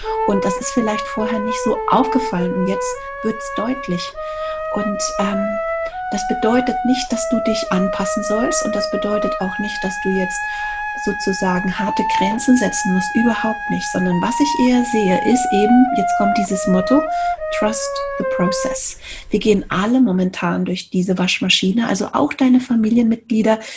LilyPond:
\new Staff \with { instrumentName = "flute" } { \time 4/4 \tempo 4 = 102 a'8 b'8 cis''4 b'4 a'4 | b'4 cis''2 dis''4~ | dis''4 e''4 fis''2 | e''4 dis''2. |
gis''1 | a''4 gis''2. | ais''4 gis''4 fis''4 f''4 | dis''4 f''8 dis''8 cis''4 c''4 | }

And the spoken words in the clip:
Und das ist vielleicht vorher nicht so aufgefallen und jetzt wird es deutlich. Und ähm, das bedeutet nicht, dass du dich anpassen sollst und das bedeutet auch nicht, dass du jetzt sozusagen harte Grenzen setzen musst, überhaupt nicht, sondern was ich eher sehe, ist eben, jetzt kommt dieses Motto, Trust the process. Wir gehen alle momentan durch diese Waschmaschine, also auch deine Familienmitglieder,